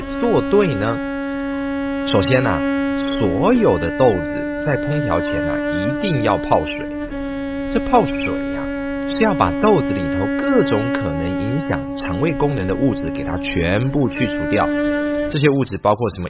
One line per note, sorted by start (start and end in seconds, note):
0.00 3.53 C#4
3.56 7.09 D4
7.10 14.14 C#4
14.14 15.32 D4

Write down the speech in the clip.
做对呢？首先呢，所有的豆子在烹调前呢，一定要泡水。这泡水呀，是要把豆子里头各种可能影响肠胃功能的物质给它全部去除掉。这些物质包括什么？